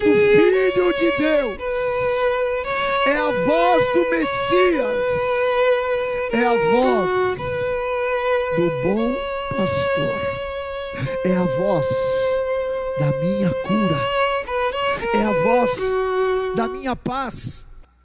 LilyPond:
\new Staff \with { instrumentName = "violin" } { \time 4/4 \tempo 4 = 114 gis'4 cis''2 b'4~ | b'4 cis''4 b'2 | cis''4 b'2. | ais'4 fis'4 b'2~ |
b'4 cis''2.~ | cis''4 c''2.~ | c''2 cis''4. b'8 | cis''8 ais'8 b'4 fis'2 | }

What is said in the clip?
do Filho de Deus, é a voz do Messias, é a voz do bom pastor, é a voz da minha cura, é a voz da minha paz,